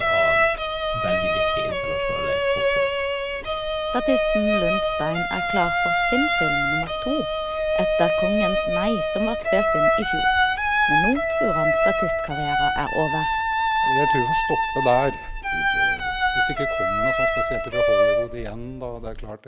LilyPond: \new Staff \with { instrumentName = "violin" } { \time 4/4 \tempo 4 = 105 e''4 dis''2 cis''4~ | cis''2 dis''2~ | dis''4 f''2. | dis''1~ |
dis''8 e''4 fis''4 gis''4 e''8~ | e''4. fis''4 a''4.~ | a''2. g''4 | fis''4 e''2 d''4 | }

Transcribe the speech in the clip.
av veldig dyktige internasjonale toppfolk. Statisten Lundstein er klar for sin film nummer to, etter 'Kongens nei', som ble spilt inn i fjor. Men nå tror han statistkarrieren er over. Jeg tror vi får stoppe der. Hvis det ikke kommer noe sånn spesielt fra Hollywood igjen, da det er klart